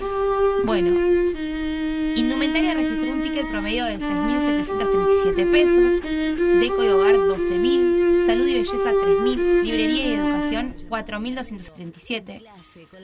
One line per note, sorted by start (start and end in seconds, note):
0.00 0.67 G4
0.68 1.34 F4
1.34 3.99 D#4
3.99 4.66 D4
4.67 5.33 G4
5.33 6.00 F4
6.03 6.36 D#4
6.37 6.68 F4
6.68 7.34 G4
7.36 8.67 F4
8.67 9.34 G4
9.36 9.67 F4
9.67 10.00 D#4
10.01 10.67 D4